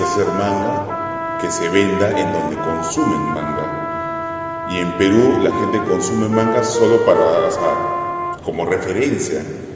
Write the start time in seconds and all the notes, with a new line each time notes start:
0.00 F4
0.24 E4
0.44 D4
0.89 E4
2.10 D4
2.53 E4
2.96 F4
3.38 E4
5.49 F4
5.86 G4
6.31 A4
6.72 A#4
7.13 A4
7.34 G4
7.55 F4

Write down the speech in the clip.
hacer manga, que se venda en donde consumen manga. Y en Perú la gente consume manga solo para, como referencia.